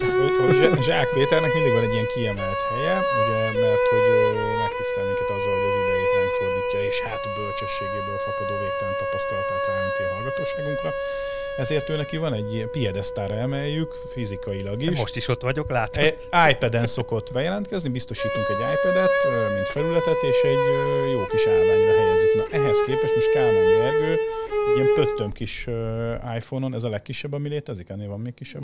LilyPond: \new Staff \with { instrumentName = "violin" } { \time 4/4 \tempo 4 = 76 fis'4 b'2 cis''4~ | cis''8 b'4 ais'8 b'2~ | b'4 cis''2.~ | cis''2.~ cis''8 b'8~ |
b'1~ | b'2. cis''4~ | cis''4 b'2 a'4~ | a'8 gis'8 a'2 gis'4 | }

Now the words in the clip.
Hogy, hogy Zsák Péternek mindig van egy ilyen kiemelt helye, ugye, mert hogy megtisztel minket azzal, hogy az idejét ránk fordítja, és hát bölcsességéből fakadó végtelen tapasztalatát ráönti a hallgatóságunkra. Ezért ő neki van egy ilyen piedesztára emeljük, fizikailag is. Most is ott vagyok, látom. E, iPad-en szokott bejelentkezni, biztosítunk egy iPad-et, mint felületet, és egy jó kis állványra helyezzük. Na ehhez képest most Kálmán Gergő egy ilyen pöttöm kis iPhone-on, ez a legkisebb, ami létezik, ennél van még kisebb?